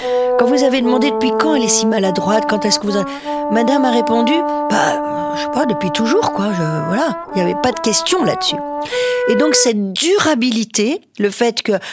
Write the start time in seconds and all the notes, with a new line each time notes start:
0.00 B3
0.80 A3
2.01 D4
2.83 C#4
3.22 D4
6.46 E4
7.29 D4
7.71 E4
8.09 F#4
8.48 D4
8.91 B4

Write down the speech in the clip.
quand vous avez demandé depuis quand elle est si maladroite, quand est-ce que vous... Madame a répondu, bah, je sais pas, depuis toujours, quoi. Je, voilà, il n'y avait pas de question là-dessus. Et donc cette durabilité, le fait que